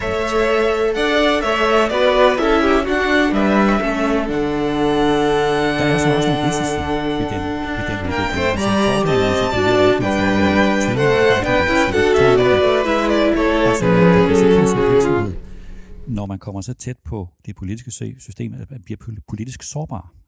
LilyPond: <<
  \new Staff \with { instrumentName = "violin" } { \time 4/4 \tempo 4 = 126 e''2 fis''4 e''4 | d''4 e''4 fis''4 e''4~ | e''4 fis''2.~ | fis''1~ |
fis''4 g''4 ais''4 a''4~ | a''4 g''2 fis''4 | g''4 fis''8 e''8 d''4 e''8 d''8 | cis''4 b'4 a'4 gis'4 | }
  \new Staff \with { instrumentName = "violin" } { \time 4/4 cis''2 d''4 cis''4 | b'4 a'8 g'8 fis'4 b'4 | a'1~ | a'1~ |
a'4 ais'8 c''8 d''4 dis''4 | d''4 b'2 c''4 | b'4 a'4 b'2 | a'4 gis'4. fis'4 f'8 | }
  \new Staff \with { instrumentName = "viola" } { \time 4/4 a'1 | fis'4 e'4 d'2 | cis'4 d'2.~ | d'1~ |
d'2 g'2 | fis'4 d'2 a'4 | d'8 e'8 fis'2 e'4~ | e'4 cis'2. | }
  \new Staff \with { instrumentName = "cello" } { \time 4/4 a2 d'4 a4 | b4 cis'4 d'4 g4 | a4 d2.~ | d1 |
d'4 ais8 a8 g4 c'4 | d'4 g2 a4 | b8 cis'8 d'8 cis'8 b8 a8 gis4 | a4 f4 fis4 cis4 | }
>>